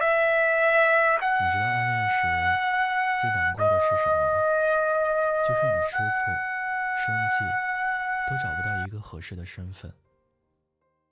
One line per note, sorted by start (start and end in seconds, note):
0.00 1.18 E5
1.20 3.56 F#5
3.58 5.91 D#5
5.91 8.86 F#5